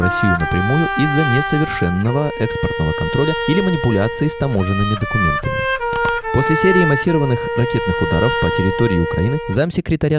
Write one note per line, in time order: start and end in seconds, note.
0.00 0.38 F4
0.38 2.05 G4
2.06 4.56 A#4
4.58 5.00 D#5
5.00 5.41 D5
5.43 5.79 C5
5.79 6.21 A#4
6.23 7.06 A4
7.06 9.56 A#4